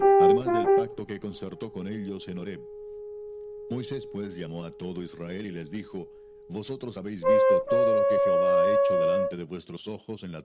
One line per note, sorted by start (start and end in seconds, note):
0.00 0.41 G4
0.45 0.65 F4
0.65 0.86 G4
0.86 7.22 G#4
7.22 7.64 C5
7.67 9.33 C#5